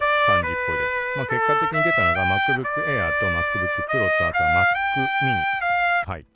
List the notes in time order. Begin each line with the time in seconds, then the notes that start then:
0.00 D5
0.42 B4
1.29 A4
1.73 E5
2.15 G5
2.63 D5
3.88 D#5
4.33 F5
4.74 G5
5.61 F5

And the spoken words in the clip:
感じっぽいです。まあ、結果的に出たのが MacBook Air と MacBook Pro とあとは Mac mini はい。